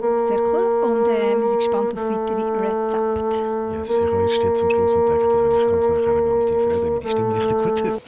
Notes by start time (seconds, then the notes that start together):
0.00 A#3
1.94 A3
3.87 A#3
7.02 A3